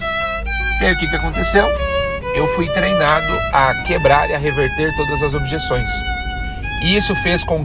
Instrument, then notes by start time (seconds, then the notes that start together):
violin
0.00 E5
0.45 G5
0.87 F#5
1.33 E5
1.55 D5
1.76 C#5
2.21 B4
2.66 D5
3.08 E5
3.54 F#5
3.85 G5
3.96 A5
4.43 G#5
4.86 A5
5.31 F#5
6.62 G#5